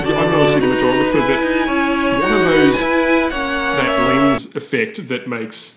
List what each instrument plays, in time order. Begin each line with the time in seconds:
0.00 cello D3, viola F#4, violin D5 A5
0.60 cello D#4, violin B4 A#5
1.12 viola E4, cello E4, violin G#5
1.42 cello D#4
1.66 cello C#4, violin C#5
2.20 cello D#4, viola F#4, violin F#5
2.51 violin B4
2.72 viola E4, violin G#5
2.81 cello E4
3.29 cello A#3, viola C#4, violin C#5 F#5
3.87 violin E5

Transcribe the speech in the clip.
I'm not a cinematographer, but what are those? That lens effect that makes